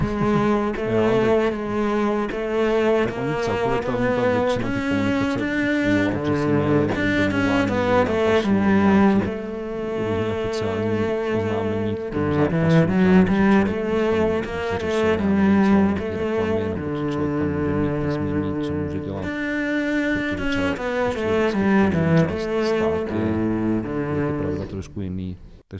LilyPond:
\new Staff \with { instrumentName = "cello" } { \time 4/4 \tempo 4 = 78 gis4 a4 gis4 a4 | ais4 b4 cis'4 d'4 | d4 d'8 cis'8 b8 a8 g4 | a2.~ a8. d16~ |
d16 e8 fis8 g8 a4 ais8 a8 g16~ | g8. a4 d2~ d16~ | d4 d'4. cis'8 b8 a8 | g8 e8 a4 a,4 d4 | }